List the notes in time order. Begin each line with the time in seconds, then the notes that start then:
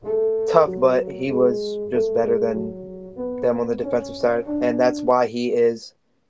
0.04 A3
0.65 F#3
1.27 G#3
1.92 A3
2.23 G#3
2.53 F#3
3.16 B3
3.82 C#4
4.46 D4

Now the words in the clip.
tough, but he was just better than them on the defensive side, and that's why he is